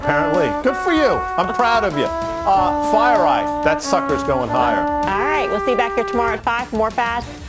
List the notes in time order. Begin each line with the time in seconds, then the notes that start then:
0.01 D4
0.65 F#4
1.91 E4
2.55 D4
3.83 C#4
4.47 D4
5.11 G4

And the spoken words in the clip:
Apparently. Good for you. I'm proud of you. Uh, FireEye. That sucker's going higher. All right, we'll see you back here tomorrow at 5 for more fast.